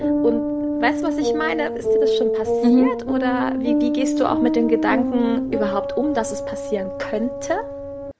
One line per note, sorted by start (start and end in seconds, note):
0.00 1.21 D4
1.21 1.82 A#3
1.83 2.44 A3
2.44 3.06 A#3
3.06 3.64 C4
3.64 4.25 D4
4.28 4.88 D#4
4.88 5.49 C4
5.51 8.11 C#4